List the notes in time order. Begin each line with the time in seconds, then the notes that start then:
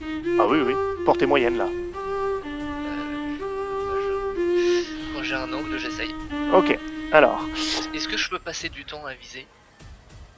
0.00 D#4
0.24 F4
0.48 G4
0.96 F4
1.93 G4
2.43 D4
3.39 G4
4.35 F4
4.83 D#4
6.30 D4
6.77 D#4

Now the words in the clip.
Ah oui, oui. Portée moyenne là. Euh, je... bah, je- Quand j'ai un angle, j'essaye. Ok. Alors, Est-ce que je peux passer du temps à viser?